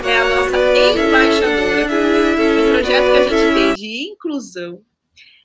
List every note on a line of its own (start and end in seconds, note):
0.00 0.47 A#3
0.00 0.93 F#4
0.00 0.50 C#5
0.00 0.50 F#5
0.48 0.95 B3
0.48 0.94 B4
0.48 0.96 D5
0.93 1.43 C#4
0.93 1.40 E4
0.93 1.87 A4
0.93 1.43 E5
1.44 1.89 D4
1.44 2.37 D4
1.44 1.88 F#5
1.88 2.82 E4
1.88 2.36 G#4
1.88 2.81 E5
2.37 2.81 C#4
2.37 2.83 A4
2.81 3.27 B3
2.81 3.29 F#4
2.81 3.29 B4
2.81 3.30 D5
3.29 3.75 C#4
3.29 3.75 E4
3.29 3.52 A4
3.29 3.75 E5
3.53 3.75 G4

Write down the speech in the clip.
é a nossa embaixadora num projeto que a gente tem de inclusão.